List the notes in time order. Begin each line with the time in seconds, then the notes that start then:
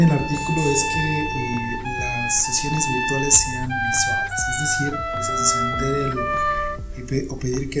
0.00 A5
1.84 G#5
2.43 A5
3.69 G5
4.30 F#5
4.91 E5
6.15 D5